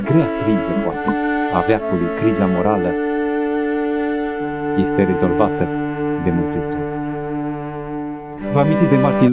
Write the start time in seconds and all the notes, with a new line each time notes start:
0.00 C#4 E4 A4 E5
0.89 D4 F#5
1.76 A3 C#4 E5
2.66 D4 F#5
4.40 D3
8.40 G3 B4 D5